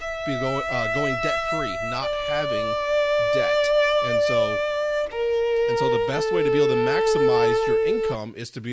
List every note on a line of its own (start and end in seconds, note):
0.00 2.02 E5
2.02 5.07 D5
5.11 6.12 A#4
6.12 8.15 A4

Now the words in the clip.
go, uh, going debt free, not having debt. And so and so the best way to be able to maximize your income is to be